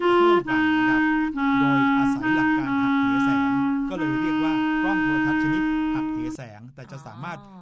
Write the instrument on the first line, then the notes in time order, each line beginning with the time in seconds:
clarinet
0.00 F4
0.44 D#4
1.33 C#4
2.19 D#4
2.62 C#4
3.94 D#4